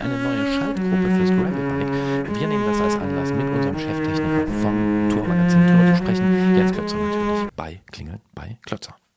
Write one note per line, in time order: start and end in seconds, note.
0.00 0.75 C#4
0.75 1.50 F#3
1.50 2.25 C#3
2.27 3.00 G#3
3.00 3.73 C#3
3.73 4.48 D#3
4.48 5.23 G#2
5.26 6.00 F3
6.00 6.73 F#3
6.73 7.48 G#3